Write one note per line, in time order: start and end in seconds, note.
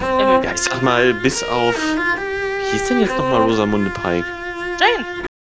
0.00 0.43 C4
0.43 1.30 F4
1.33 1.75 A#4
1.75 1.97 D#4
1.97 2.17 F4
2.17 3.04 G4
3.08 3.49 C4
3.49 5.25 F4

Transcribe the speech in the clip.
ermöglicht. ja, ich sag mal, bis auf, wie hieß denn jetzt nochmal Rosamunde Pike? Jane!